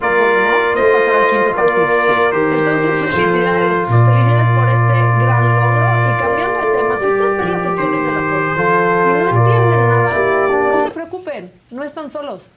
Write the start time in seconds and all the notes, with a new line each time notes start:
0.00 A#3 F4 A#4 D5
0.75 A3 C5 D#5
1.54 A#3 A#4 D5
2.31 D#3 G4 C5
3.10 F3 F4 A4
3.88 A#2 A#4 D5
6.22 A#3
6.61 A3
6.98 G3 G4
7.40 F3
7.77 D#3 C5
8.55 F3 F4 A4
9.31 A#2 A#4 D5
10.10 A#3 E4 G4
10.51 D4